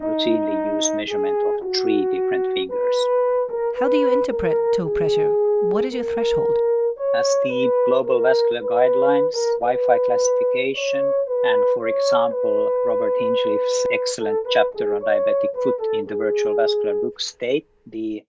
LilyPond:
\new Staff \with { instrumentName = "horn" } { \time 4/4 \tempo 4 = 112 dis'2 gis'4 fis'4~ | fis'4 b'4. ais'8 b'4 | ais'4 gis'2 ais'4~ | ais'4 cis''4 b'4 ais'4 |
b'4. ais'8 b'2 | cis''4 b'4 cis''4 b'4~ | b'2~ b'8 a'8 b'8 gis'8 | cis''4 b'8 a'8 gis'2 | }